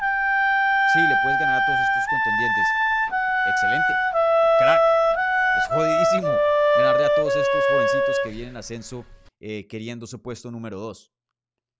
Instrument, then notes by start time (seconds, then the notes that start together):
clarinet
0.00 G5
2.06 A5
3.10 F#5
4.12 E5
5.15 F#5
5.68 E5
6.22 D5
7.25 C#5